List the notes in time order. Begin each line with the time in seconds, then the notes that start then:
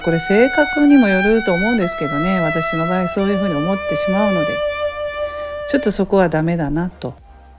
0.00 F#5
0.89 G5
1.33 F#5
1.80 E5
3.18 D5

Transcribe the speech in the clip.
これ性格にもよると思うんですけどね。私の場合そういうふうに思ってしまうので。ちょっとそこはダメだなと、